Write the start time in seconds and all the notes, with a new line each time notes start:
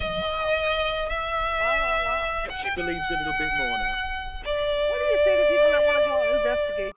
0.00 D#5
1.09 E5
2.49 F#5
2.63 G5
2.77 F#5
4.45 D5